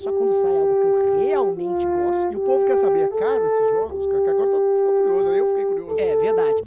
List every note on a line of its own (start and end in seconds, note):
0.00 1.56 G4
1.56 2.33 F4
2.33 3.11 G4
3.11 3.89 A4
3.90 5.84 G4
5.87 6.63 A4